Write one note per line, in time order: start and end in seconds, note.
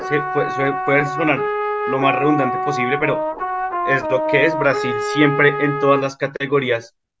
0.00 1.35 F#4
1.35 2.00 G#4
2.00 3.02 F#4
3.02 3.35 D#4
3.39 3.71 F#4
3.71 4.01 F4
4.01 4.68 D#4
4.71 6.05 G#4